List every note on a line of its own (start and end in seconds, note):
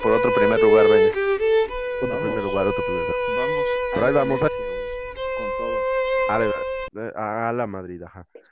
0.00 0.55 B4
0.55 1.12 A4
1.14 1.38 G4
1.38 1.67 A4
1.68 5.14 B4
5.16 6.88 C5